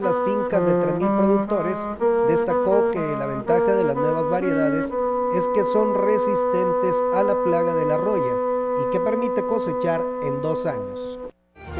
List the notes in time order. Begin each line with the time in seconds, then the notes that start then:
0.01 B3
0.51 F3
0.99 G3
1.46 G#3
1.99 A#3
2.47 B3
2.69 A#3
2.94 G#3
3.46 A#3
3.94 B3
4.39 C#4
4.89 B3